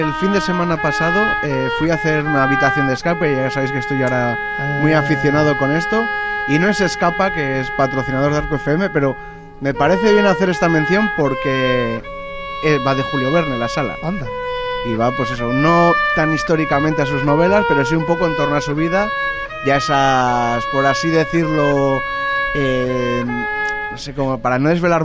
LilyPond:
\new Staff \with { instrumentName = "oboe" } { \time 4/4 \tempo 4 = 80 dis'4 gis'4 ais'8 gis'8 g'4 | gis'1~ | gis'1~ | gis'4 ais'4 gis'4 c''4 |
cis''2. b'4 | cis''8 d''4. cis''8 b'8 ais'4 | b'4 cis''4 dis''4 cis''4~ | cis''8 c''8 cis''4. c''8 gis'4 | }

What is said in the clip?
el fin de semana pasado eh, fui a hacer una habitación de escape, ya sabéis que estoy ahora muy Ah. aficionado con esto. Y no es Escapa, que es patrocinador de Arco FM, pero me parece bien hacer esta mención porque eh, va de Julio Verne la sala. Anda. Y va, pues eso, no tan históricamente a sus novelas, pero sí un poco en torno a su vida y a esas, por así decirlo, eh, no sé cómo, para no desvelar